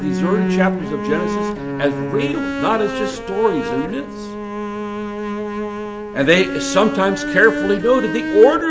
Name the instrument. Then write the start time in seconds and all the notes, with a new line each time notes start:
cello
0.00 F#3
0.82 G#3
1.55 C#3
2.33 C#4
2.75 C4
3.13 A#3
3.89 G#3
6.25 C#4
7.03 D4
7.80 D#4